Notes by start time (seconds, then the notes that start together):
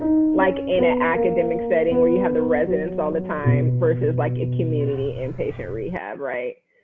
0.00 D#4
0.37 C#4
0.78 B3
1.13 A#3
1.90 B3
2.65 F#3
3.45 B2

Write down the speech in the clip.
like in an academic setting where you have the residents all the time versus like a community inpatient rehab, right?